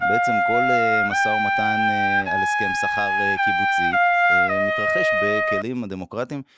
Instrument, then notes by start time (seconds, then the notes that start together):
trumpet
0.00 F5
1.10 G5
2.25 G#5
3.37 G5
3.92 F5
4.48 D#5